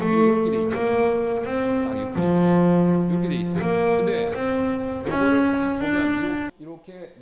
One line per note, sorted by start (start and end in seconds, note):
0.00 0.72 A3
0.74 1.45 A#3
1.45 2.16 C4
2.16 3.60 F3
3.61 4.33 A#3
4.34 5.06 C4
5.09 5.79 C#4
5.79 6.50 D4